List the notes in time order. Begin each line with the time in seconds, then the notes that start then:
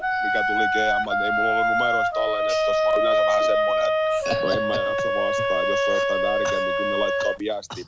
0.00 F#5
1.07 F5
2.11 D#5
4.21 C#5